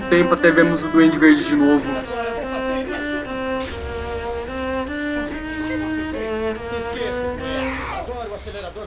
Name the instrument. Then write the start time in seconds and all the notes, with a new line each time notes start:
cello
0.00 C4
0.37 D4
0.81 E4
1.19 F4
1.42 E4
1.58 D4
1.84 C4
2.04 A#3
2.42 C4
2.88 D4
3.25 C4
3.69 A#3
4.47 C4
4.87 D4
5.32 D#4
6.14 A3
6.55 A#3
6.97 B3
7.39 C4